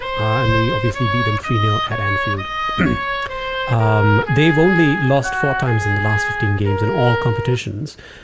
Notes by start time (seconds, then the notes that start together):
0.00 C5
0.94 C#5
1.43 D#5
1.90 C#5
2.37 D#5
2.84 C#5
3.28 C5
3.79 A#4
4.25 G#4
5.22 F#4
5.65 G#4
6.65 A#4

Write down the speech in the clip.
uh, and we obviously beat them 3 0 at Anfield. um, they've only lost four times in the last 15 games in all competitions,